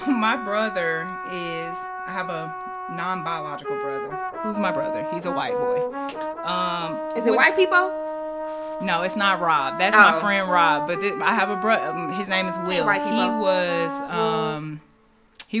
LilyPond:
\new Staff \with { instrumentName = "trombone" } { \time 4/4 \tempo 4 = 132 fis'1~ | fis'1 | gis'4 fis'8 e'8 dis'4. cis'8 | b4 cis'8 dis'8 e'4 dis'4~ |
dis'1~ | dis'4 e'2 d'4 | g'4 fis'2 e'4 | d'2 cis'4 a4 | }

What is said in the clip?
my brother is I have a non-biological brother. Who's my brother? He's a white boy. Um Is it white people? No, it's not Rob. That's oh. my friend Rob. But th- I have a brother. Um, his name is Will. Hey, he was um he